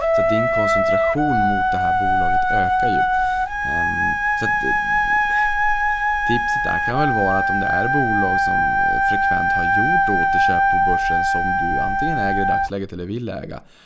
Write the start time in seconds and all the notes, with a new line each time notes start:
0.00 E5
1.15 F#5
3.45 G#5
6.92 G5